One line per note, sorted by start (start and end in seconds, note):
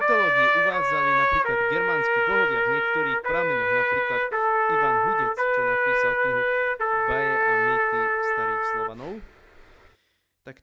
0.00 0.71 D5
0.72 1.44 C#5
1.44 3.23 A#4
3.24 4.31 B4
4.31 5.37 A4
5.37 6.79 B4
6.79 8.93 A4